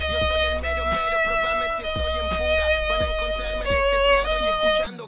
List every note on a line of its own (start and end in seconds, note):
0.00 0.59 D#5
0.63 1.82 E5
1.82 3.64 D#5
3.64 4.24 C#5
4.24 4.85 D#5